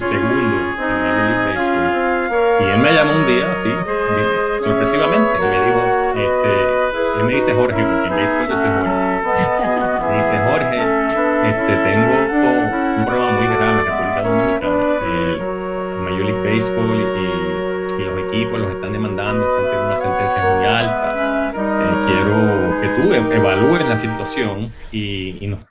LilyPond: <<
  \new Staff \with { instrumentName = "flute" } { \time 4/4 \tempo 4 = 78 cis''4 dis''4 f''2 | dis''2 e''4 fis''4 | dis''4 b'4 e''2 | dis''4 e''2. |
fis''2 e''4 d''8 cis''8~ | cis''1~ | cis''4 dis''8 e''8 fis''4 e''4 | dis''8 cis''8 b'4 ais'2 | }
  \new Staff \with { instrumentName = "oboe" } { \time 4/4 gis'2. cis''4~ | cis''4 c''4 cis''2 | b'2 ais'8 gis'8 fis'8 a'8~ | a'8 gis'16 fis'16 gis'4 a'2~ |
a'4 d''4. cis''8 b'4 | ais'1~ | ais'4 b'4 cis''4 b'4 | ais'4. gis'8 g'2 | }
  \new Staff \with { instrumentName = "clarinet" } { \time 4/4 f'4 dis'4 f'4 ais'4~ | ais'4 gis'2 fis'4~ | fis'4 gis'8 fis'8 e'8 dis'8 cis'4 | b2 cis'8 d'8 e'8 cis'8 |
d'8 e'8 fis'4 b8 cis'8 d'8 e'8 | fis'1~ | fis'2. b8 cis'8 | dis'1 | }
  \new Staff \with { instrumentName = "bassoon" } { \time 4/4 cis'4 c'4 cis'8 c'8 ais8 gis8 | fis4 gis4 cis'8 b8 ais4 | b4 e'8 dis'8 cis'8 b8 a8 fis8 | b8 b,8 e4 a8 b8 cis'8 a8 |
d'8 cis'8 b8 a8 gis8 ais8 b4 | fis1~ | fis4 b4. ais8 gis4 | g4 gis4 dis2 | }
>>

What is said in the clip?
segundo en Major League Baseball. Y él me llamó un día, así, sorpresivamente, y me dijo, este, él me dice Jorge, porque en béisbol yo soy Jorge. me dice, Jorge, este, tengo un problema muy grave en República Dominicana. El Major League Baseball y, y los equipos los están demandando, están teniendo unas sentencias muy altas. Eh, quiero que tú e-, evalúes la situación y, nos